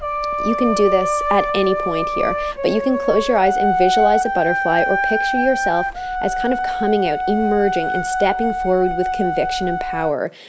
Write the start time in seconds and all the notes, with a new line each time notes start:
0.00 D5
2.55 C#5
3.40 F#5
4.23 G5
5.93 F#5